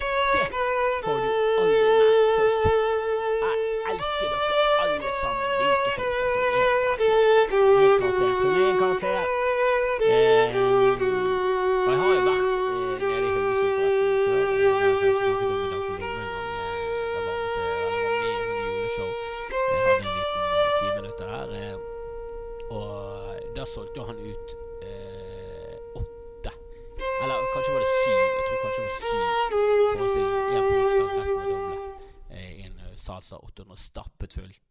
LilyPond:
\new Staff \with { instrumentName = "violin" } { \time 4/4 \tempo 4 = 60 cis''8 b'8 a'2. | d''4 cis''4 b'4 a'8 g'8 | fis'4 b'4 a'8 g'8 fis'4~ | fis'4 g'2. |
ais'2.~ ais'8 c''8 | d''4 ais'2.~ | ais'2. c''4~ | c''4 ais'8 gis'8 g'2 | }